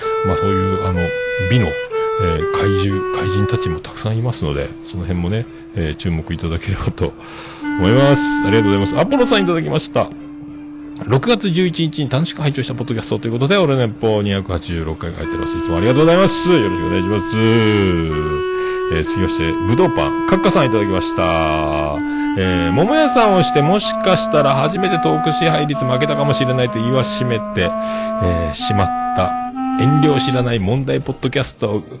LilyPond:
\new Staff \with { instrumentName = "clarinet" } { \time 4/4 \tempo 4 = 63 a'4 b'4 a'8 g'8 fis'4 | e'1 | d'4. cis'8 d'2~ | d'1 |
e'2. fis'4 | e'2. d'8 cis'8 | b4 a4 b4 a4 | gis4 a4 b4 c'4 | }